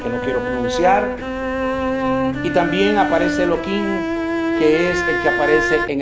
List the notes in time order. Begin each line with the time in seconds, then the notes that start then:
0.00 B3
1.20 C4
2.34 D4
3.56 E4
4.72 F4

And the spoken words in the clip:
que no quiero pronunciar. Y también aparece Elohim que es el que aparece en